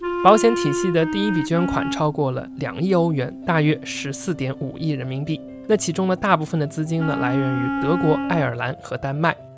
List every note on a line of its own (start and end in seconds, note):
0.00 0.96 F4
0.96 1.46 D#4
1.50 2.00 C#4
2.00 6.97 C4
6.97 8.47 C#4